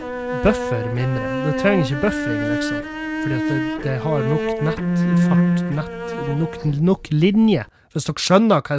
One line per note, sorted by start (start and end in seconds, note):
0.00 0.95 B3
0.98 1.90 C4
1.90 2.83 D4
2.83 3.78 D#4
3.81 4.77 A3
4.77 5.72 F3
5.72 6.67 A#3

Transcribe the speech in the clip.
buffer mindre. Det trenger ikke buffering, liksom. Fordi at det, det har nok nettfart, nett, nok, nok linje, hvis dere skjønner hva